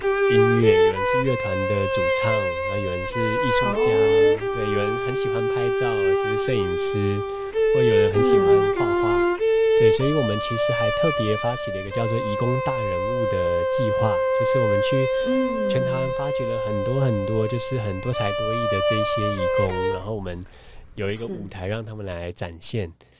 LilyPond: \new Staff \with { instrumentName = "violin" } { \time 4/4 \tempo 4 = 96 g'4 a'8 b'8 c''2~ | c''4 b'4 a'4 g'4~ | g'1 | a'4 g'4 f'4 a'4 |
d''2. c''4~ | c''1~ | c''1~ | c''4 d''2 c''8 ais'8 | }